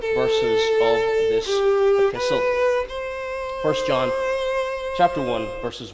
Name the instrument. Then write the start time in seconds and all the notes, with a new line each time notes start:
violin
0.00 A4
1.46 G4
2.14 B4
2.88 C5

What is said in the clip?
verses of this epistle. 1 John chapter 1 verses